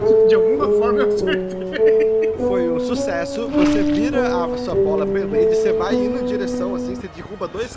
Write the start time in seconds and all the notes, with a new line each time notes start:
0.00 A3
0.60 G#3
1.19 F#3
1.76 A3
2.39 B3
2.94 C#4
3.51 D4
4.13 B3
4.72 G3
5.32 A3
5.88 B3